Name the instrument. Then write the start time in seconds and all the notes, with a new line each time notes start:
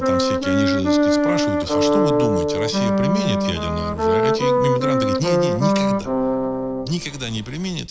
bassoon
0.00 C4
0.41 C#4
0.83 D4
1.67 D3
2.71 G3
3.54 G#3
3.96 A3
4.38 B3
4.79 C4
5.22 F3
5.59 G3
6.04 C3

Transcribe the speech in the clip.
там всякие, они же, так сказать, спрашивают их, а что вы думаете, Россия применит ядерное оружие? А эти иммигранты говорят, не, не, никогда. Никогда не применит.